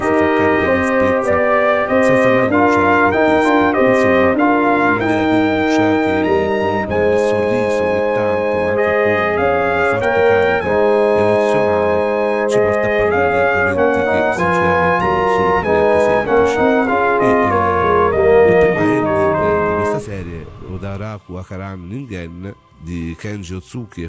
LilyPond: <<
  \new Staff \with { instrumentName = "trumpet" } { \time 4/4 \tempo 4 = 96 dis''2 d''4 dis''4 | f''4 g''4 dis''4 f''4 | g''2 ais''4 gis''4~ | gis''2 dis''4 f''4 |
g''4 gis''2. | dis''4 f''4 fis''4 gis''4 | ais''4 gis''4 fis''4 f''8 dis''8 | cis''4 dis''4. cis''8 c''4 | }
  \new Staff \with { instrumentName = "horn" } { \time 4/4 ais'4 c''4 d''4 c''4 | ais'2 c''4 ais'4~ | ais'2. c''4~ | c''2. cis''4~ |
cis''4 c''2.~ | c''4 cis''2 b'4 | ais'4 b'4 ais'4 gis'4 | ais'2 gis'8 g'8 gis'4 | }
  \new Staff \with { instrumentName = "trombone" } { \time 4/4 g'1 | f'4 dis'8 f'8 g'4 f'4 | dis'1~ | dis'2 gis'2 |
ais'4 dis'2. | gis'2 cis'8 dis'8 f'4~ | f'4 dis'4 cis'8 dis'8 f'4~ | f'4 ais4 dis'2 | }
  \new Staff \with { instrumentName = "tuba" } { \time 4/4 dis'4 c'4 b4 c'4 | d'4 dis'8 d'8 c'4 d'4 | dis'2 g4 gis4~ | gis2. cis'4 |
ais4 gis2.~ | gis4 cis'4 ais4 f4 | fis4 gis4 ais8 c'8 cis'8 c'8 | ais8 gis8 g8 f8 dis4 gis4 | }
>>